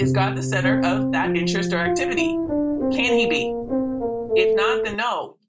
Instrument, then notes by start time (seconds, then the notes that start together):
tuba
0.00 C3
0.62 C4
1.23 F3
1.85 F4
2.16 E4
2.48 D4
2.80 C4
3.06 A#3
3.69 C4
4.00 A#3
4.28 A3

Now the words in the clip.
Is God the center of that interest or activity? Can He be? If not, then no.